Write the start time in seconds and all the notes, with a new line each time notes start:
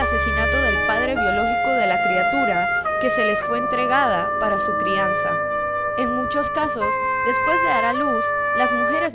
0.00 D5
1.15 F5
2.84 D#5
3.41 D5
6.80 C5
7.92 D5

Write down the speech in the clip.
asesinato del padre biológico de la criatura que se les fue entregada para su crianza. En muchos casos, después de dar a luz, las mujeres